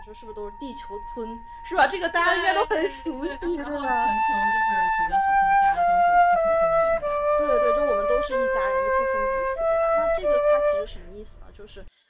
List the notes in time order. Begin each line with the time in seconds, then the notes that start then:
0.00 A#5
3.81 A5
5.10 G5
5.75 F5
6.35 E5
7.01 D5
8.30 C5
9.56 E5
10.22 D5